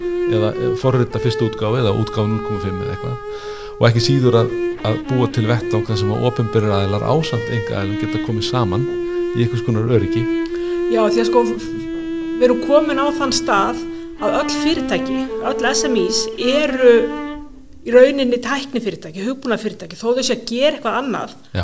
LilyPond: \new Staff \with { instrumentName = "viola" } { \time 4/4 \tempo 4 = 110 f'4 fis'8 gis'8 a'4 gis'4~ | gis'2.~ gis'16 f'8 fis'16~ | fis'16 f'8 dis'8 cis'8 dis'8 f'8 fis'8 gis'8.~ | gis'4~ gis'16 ais'4 dis'4 f'8.~ |
f'2~ f'16 e'4 f'8.~ | f'4~ f'16 e'2~ e'8.~ | e'2 d'4 c'4 | a2 b8 c'8 d'4 | }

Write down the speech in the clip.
eða e, forrita fyrstu útgáfi eða útgáfi 0,5 eða eitthvað. Og ekki síður að, að búa til vettvang þar sem að ofinbyrjar aðeinar ásamt enga aðeilum geta komið saman í einhvers konar öryggi. Já því að sko við erum komin á þann stað að öll fyrirtæki, öll SMEs eru í rauninni tæknifyrirtæki, hugbúnafyrirtæki þó sé að gera eitthvað annað já.